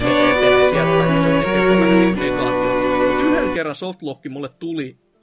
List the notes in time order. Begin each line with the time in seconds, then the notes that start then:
0.00 B3 D4 C#5 D5
0.35 F#4 B4
0.72 E3 G4 C#5
1.07 C#4
1.42 F#3 F#4 A#4
1.77 E4
2.14 B2 D4 F#4 B4